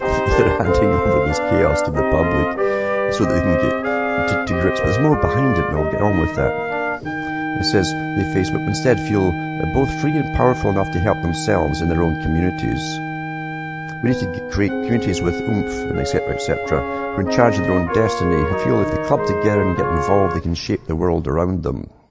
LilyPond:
<<
  \new Staff \with { instrumentName = "trumpet" } { \time 4/4 \tempo 4 = 94 c''4 f''2 dis''4 | d''4 dis''4 f''4 dis''4 | d''4 dis''4 f''4 g''4~ | g''1~ |
g''1~ | g''2. fis''4~ | fis''4 f''2 dis''4 | cis''2 c''4 cis''4 | }
  \new Staff \with { instrumentName = "horn" } { \time 4/4 g'4 c''4 d''4 g'8 a'8 | b'4 c''4 d''4 c''4 | ais'1~ | ais'1~ |
ais'1~ | ais'2. gis'4~ | gis'1 | ais'2~ ais'8 gis'4. | }
  \new Staff \with { instrumentName = "trombone" } { \time 4/4 dis'8 d'8 c'4 d'4 dis'8 f'8 | g'2 gis'4 g'4 | f'4 dis'4. d'8 dis'4~ | dis'1~ |
dis'1~ | dis'1~ | dis'2 cis'4 dis'4 | f'4 dis'2 f'4 | }
  \new Staff \with { instrumentName = "tuba" } { \time 4/4 c'8 ais8 a4 b4 c'4 | g4 c'2~ c'8 ais8 | gis4 g8 dis8 ais4 dis4~ | dis1~ |
dis1~ | dis2 b4 c'4~ | c'4 cis'2 c'4 | ais8 gis8 fis8 dis8 gis4 cis4 | }
>>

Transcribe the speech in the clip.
they're handing over this chaos to the public so that they can get to, to grips. But there's more behind it, and I'll get on with that. It says they face, but instead feel uh, both free and powerful enough to help themselves in their own communities. We need to create communities with oomph and etc. etc. who are in charge of their own destiny, who feel if they club together and get involved, they can shape the world around them.